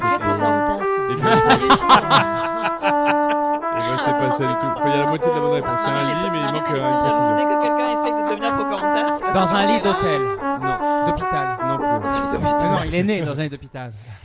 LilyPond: \new Staff \with { instrumentName = "trombone" } { \time 4/4 \tempo 4 = 150 f'8 e'8 d'4 g'4 a'4 | g'8 f'8 e'2 d'4~ | d'4 e'4 d'4 e'4 | d'4 b4 e'2~ |
e'4 d'2.~ | d'4 cis'4 d'4 fis'8 e'8 | d'8 e'16 fis'16 g'4 cis'8 fis'8 d'4 | fis'4 e'8 d'8 cis'4 d'4 | }